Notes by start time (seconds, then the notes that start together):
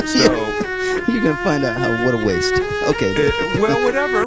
0.00 D#4
0.33 G#4
0.64 F#4
0.98 F4
2.29 F#4
2.61 G#4
2.92 A#4
3.57 G#4
3.90 F#4